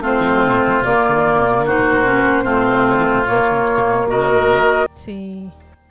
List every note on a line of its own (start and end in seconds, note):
0.00 0.81 A3
0.00 0.83 C4
0.00 1.64 F4
0.00 0.84 C5
0.84 2.44 A#3
0.84 1.66 A#3
0.84 1.65 D5
1.65 2.03 D#4
1.65 2.43 F#4
1.65 3.26 C5
2.03 2.43 C#4
2.43 3.26 A3
2.43 3.24 C4
2.43 4.06 F4
3.26 4.07 A#3
3.26 4.86 A#3
3.26 4.07 C#5
4.07 4.86 F#4
4.07 4.86 A#4
4.07 4.86 D#5